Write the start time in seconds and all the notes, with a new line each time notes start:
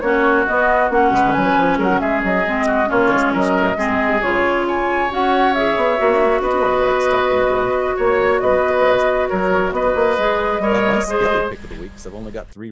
0.00 A#3 C#4 F#4 C#5
0.46 B3 D#5
0.89 A#3 C#4 F#5
1.12 G#3 B4
1.33 F#3 G#5
1.56 F3
1.78 F#3 A#4 F#5
2.00 G#3 G#4 E5
2.23 F#3 D#5
2.45 G#3 C4
2.66 F#4
2.85 A#3 C#4 F4 C#5
3.13 G#3
3.32 F#3 A#4 D#5
3.76 G#3 C4 G#4
4.21 C#3 F4 C#5
4.67 C#5 G#5
5.09 C#4 F#4 F#5
5.53 G#4 E5
5.76 B3
5.97 A#3 F#4
6.41 B3 B4 D#5
7.96 A#3 C#5
8.40 B3 B4 D#5
9.28 F#3 A#4 C#5
9.71 B3 B4 D#5
9.95 A#3
10.17 G#3 G#4
10.59 G3 A#4 C#5
11.05 G#3 G#4 C5